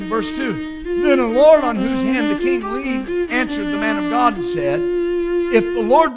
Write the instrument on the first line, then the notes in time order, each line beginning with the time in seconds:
viola
0.00 D#4
0.84 F4
1.28 D#4
1.56 D4
1.75 C4
2.16 D4
2.38 F4
2.61 G4
2.83 C4
3.07 F4
3.28 D#4
3.47 D4
4.35 F4